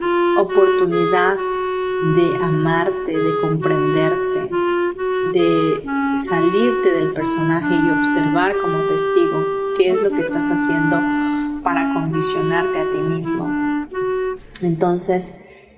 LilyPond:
\new Staff \with { instrumentName = "clarinet" } { \time 4/4 \tempo 4 = 134 f'4 fis'4 gis'4 fis'4~ | fis'2. gis'4 | fis'2 f'4 fis'4 | gis'4 cis'4 fis'2 |
e'4 d'2 g'4~ | g'2 a16 a'16 d'16 b'16 d'4~ | d'2 cis'4 fis'4~ | fis'4. e'8 d'4 fis'4 | }